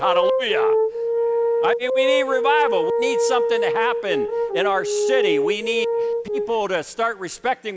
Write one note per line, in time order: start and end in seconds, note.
0.00 0.45 C5
0.46 0.91 A4
0.91 1.81 A#4
1.82 2.27 C5
2.27 4.05 A#4
4.05 4.28 G#4
4.28 4.49 A#4
4.49 4.71 G4
4.72 5.59 G#4
5.59 6.26 A#4
6.26 6.48 G#4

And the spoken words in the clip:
hallelujah. I mean, we need revival. We need something to happen in our city. We need people to start respecting